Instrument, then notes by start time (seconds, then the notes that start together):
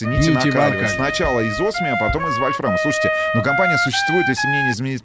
trumpet
0.03 D#5
1.73 F5
2.18 C#5
2.63 D#5
3.45 F5
3.92 G5
4.35 G#5